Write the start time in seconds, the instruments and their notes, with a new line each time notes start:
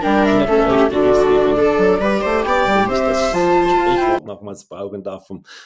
0.00 bassoon G3, viola D4 A#4, flute G5
0.24 flute E5
0.46 bassoon A3, viola C#4 A4
0.69 viola G4
0.90 bassoon D3, viola D4 F#4, flute D5
1.57 viola A4
1.77 bassoon F#3
1.99 bassoon G3, viola G4 B4
2.21 bassoon A3, viola C5
2.44 bassoon B3, viola D5, flute G5
2.66 bassoon G3
2.86 bassoon C4, viola C5, flute E5
3.32 bassoon F3, viola F4, flute A5
3.75 bassoon F4
3.96 bassoon E4, flute G5